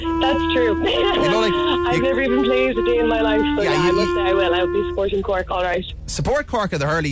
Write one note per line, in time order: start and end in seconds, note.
0.00 0.91 E4
0.92 2.24 F4
2.24 2.69 G4
2.72 2.94 F4
2.94 3.15 D#4
3.15 3.61 D4
3.62 4.98 F4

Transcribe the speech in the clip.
that's true. You know, like, I've you- never even played a day in my life, so Yeah, yeah, you- I must you- say I will. I'll be supporting Cork. All right. support Cork in the hurling.